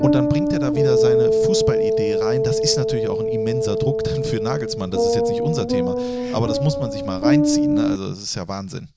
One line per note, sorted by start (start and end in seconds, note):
0.00 0.73 D4
0.73 4.91 A3
4.93 5.68 A#3
5.68 6.44 B3
6.45 7.20 C#4
7.22 7.96 D4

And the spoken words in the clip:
Und dann bringt er da wieder seine Fußballidee rein. Das ist natürlich auch ein immenser Druck dann für Nagelsmann. Das ist jetzt nicht unser Thema. Aber das muss man sich mal reinziehen. Ne? Also das ist ja Wahnsinn.